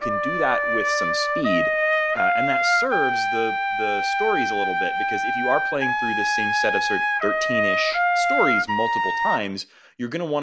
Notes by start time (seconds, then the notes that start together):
0.00 D5
1.43 D#5
2.16 F5
2.90 G5
5.79 G#5
7.20 D#5
7.93 F5
8.67 A#5